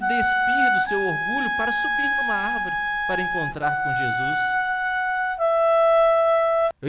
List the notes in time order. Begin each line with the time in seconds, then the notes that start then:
0.00 F#5
0.85 G#5
3.60 F#5
5.37 E5